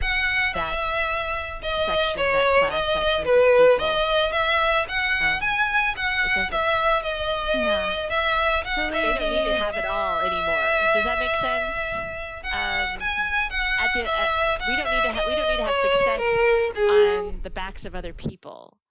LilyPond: \new Staff \with { instrumentName = "violin" } { \time 4/4 \tempo 4 = 111 fis''4 e''2 dis''4 | cis''4 dis''4 b'4 dis''4 | e''4 fis''4 gis''4 fis''4 | e''4 dis''2 e''4 |
fis''8 e''8 dis''4 e''2~ | e''2. fis''4 | gis''4 fis''4 e''4 fis''8 e''8 | dis''4 cis''4 ais'4 gis'4 | }